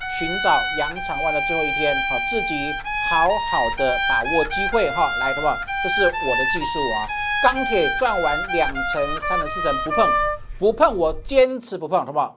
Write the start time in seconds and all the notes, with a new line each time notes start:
0.00 F#5
0.95 G5
2.84 G#5
3.29 A#5
3.77 G5
4.23 G#5
4.49 G5
4.72 F5
5.66 G5
6.12 A5
6.60 A#5
7.08 G#5
7.55 G5
8.04 F5
8.48 G5
8.74 F5
8.96 D#5
9.21 D5
9.44 D#5
9.89 D5